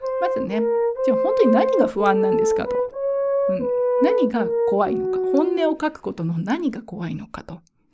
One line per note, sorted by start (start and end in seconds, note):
0.00 0.48 C5
0.49 0.95 A#4
0.95 1.92 C5
1.95 2.64 A4
2.64 2.88 B4
2.92 3.59 C#5
3.59 4.32 B4
4.35 4.81 A#4
4.81 5.77 F#4